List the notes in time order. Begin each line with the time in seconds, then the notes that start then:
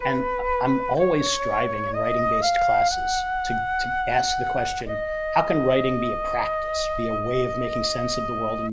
0.00 B4
0.98 C#5
1.94 D#5
2.41 F5
2.89 F#5
4.85 D#5